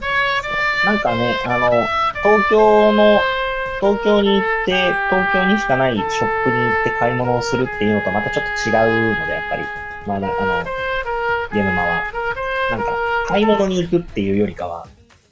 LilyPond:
\new Staff \with { instrumentName = "oboe" } { \time 4/4 \tempo 4 = 141 cis''4 d''4. c''4 d''8 | e''4 d''4 c''2~ | c''4 ais'4 a'4 g'4~ | g'2 a'2~ |
a'4 ais'4 gis'2~ | gis'1 | ais'4 c''4 ais'4 gis'4~ | gis'8 ais'8 c''4 ais'4. a'8 | }